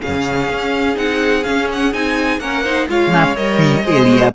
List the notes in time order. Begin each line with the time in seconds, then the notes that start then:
0.00 C#3 C#4 G#4 F5
0.48 C#4
0.94 C4 D#4 F#5
1.43 C#4 F5
1.72 F#5
1.92 C4 D#4 G#5
2.39 A#3 C#4 A#4 F#5
2.63 D#4 C5
2.88 G#3 F4 C#5 F5
3.11 C#4
3.35 G3 A#4 D#5
3.84 G#3 G#4 C5
4.09 F#4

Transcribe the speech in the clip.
dosa. Nabi Elia